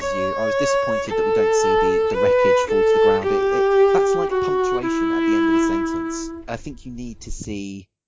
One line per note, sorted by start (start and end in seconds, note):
0.00 1.07 C#5
1.09 2.14 A4
2.14 2.67 B4
2.68 3.21 A4
3.22 4.30 G4
4.30 4.82 F#4
4.82 6.42 E4